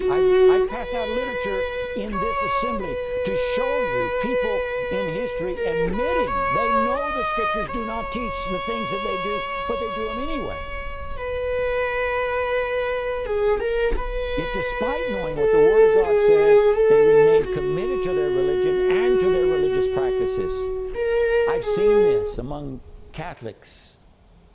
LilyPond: \new Staff \with { instrumentName = "viola" } { \time 4/4 \tempo 4 = 86 fis'4 b'2 cis''4 | b'1 | ais'8 b'8 cis''4 dis''4 cis''4~ | cis''1 |
b'2. gis'8 ais'8 | b'2 a'4 gis'4 | a'4 fis'2.~ | fis'2 ais'4 gis'4 | }